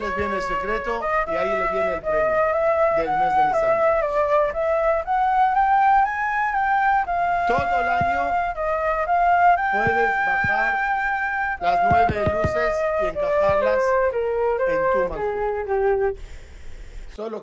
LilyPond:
\new Staff \with { instrumentName = "flute" } { \time 4/4 \tempo 4 = 119 cis''2 dis''8 e''4. | dis''4 e''4 fis''4 e''4 | d''4 e''4 fis''4 g''4 | gis''4 g''4 f''2~ |
f''4 dis''4 f''4 g''4~ | g''2. f''4 | dis''2 d''4 c''4 | ais'4 c''4 gis'4 g'4 | }